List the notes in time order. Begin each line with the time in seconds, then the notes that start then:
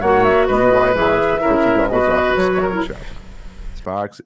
0.00 A#3 F#4 C#5 F#5
0.23 E5
0.46 B3 B4 D#5
0.94 E3 G#4 E5
1.39 C#3 E4 A#4
1.88 B2 F#4 B4 D#5
2.36 F#3 C#5
2.62 A#4
2.72 E4